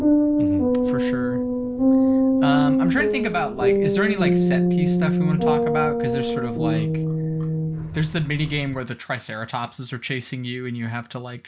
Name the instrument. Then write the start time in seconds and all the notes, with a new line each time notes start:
tuba
0.00 D4
0.58 B3
1.78 C4
2.97 G#3
3.59 G3
4.19 F3
5.39 A#3
6.55 D#3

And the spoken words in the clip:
hmm for sure. Um, I'm trying to think about like, is there any like set piece stuff we want to talk about? Because there's sort of like, there's the mini game where the Triceratopses are chasing you, and you have to like